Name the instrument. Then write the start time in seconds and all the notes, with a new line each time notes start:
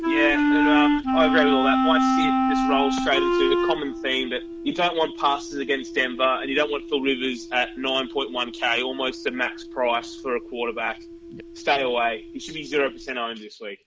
clarinet
0.00 E4
0.32 D4
1.04 C4
3.12 F4
3.76 E4